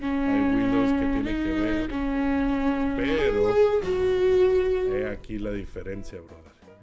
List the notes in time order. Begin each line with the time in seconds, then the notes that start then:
0.00 C#4
1.24 D#4
1.90 C#4
3.17 G#4
3.82 F#4